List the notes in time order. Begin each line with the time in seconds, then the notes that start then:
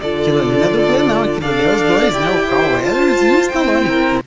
0.00 D3 F4 A4 D5
1.41 D4 A4 D5 F5
2.10 E4 G4 G5
2.47 C5
2.80 F4 A5
3.48 C4 G5
3.54 E4
3.88 A#4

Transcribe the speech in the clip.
Aquilo ali não é dublê, não. Aquilo ali é os dois, né? O Carl Weathers e o Stallone.